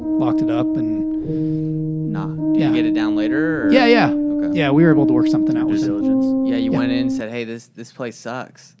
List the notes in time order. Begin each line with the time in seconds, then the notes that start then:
0.00 D#4
1.24 D#3
2.37 D#4
3.61 D4
4.80 D#4
6.00 C4